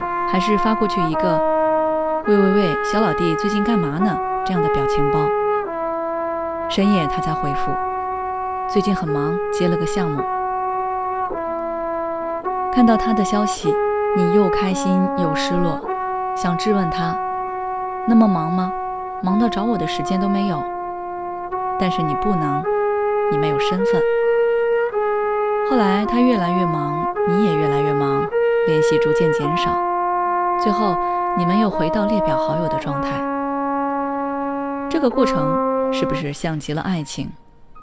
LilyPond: \new Staff \with { instrumentName = "trombone" } { \time 4/4 \tempo 4 = 53 f'4 dis'4 gis'4. fis'8 | gis'4 e'4 fis'2 | gis'4 fis'4 e'4 fis'4 | gis'4 cis'4 fis'2~ |
fis'4 f'2 fis'4 | gis'4 ais'4 gis'4 f'4 | gis'4 ais'4 f'2 | dis'4 cis'2 c'4 | }